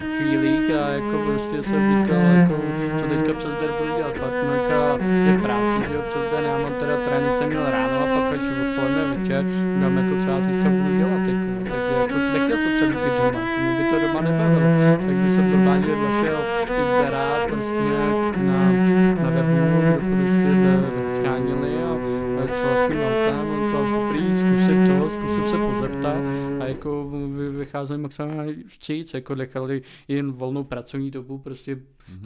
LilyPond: \new Staff \with { instrumentName = "cello" } { \time 4/4 \tempo 4 = 72 dis'4 gis4 g8 f8 dis4 | ais4 b4 fis8 gis8 ais4 | b4 c'4 cis'4 fis4~ | fis2 b8 cis'8 dis'8 b8 |
e'4 e4 fis4 gis8 ais8 | b8 ais8 gis4 fis4 e4 | fis4 b,2 b8 a8 | gis4 fis4 gis4 cis4 | }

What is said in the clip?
chvílích a jako prostě jsem říkal, jako co teďka přes den budu dělat. Partnerka je v práci, že jo, přes den, já mám teda trénink, jsem měl ráno a pak až odpoledne večer, říkám, jako co já teďka budu dělat, jako, takže jako nechtěl jsem se nudit doma, jako mě by to doma nebavilo, takže jsem normálně našel inzerát prostě na na webu, kde prostě schánili a, a s vlastním autem a říkal, dobrý, zkusím to, zkusím se pozeptat a jako vycházeli maximálně vstříc, jako nechali jen volnou pracovní dobu, prostě mm-hmm.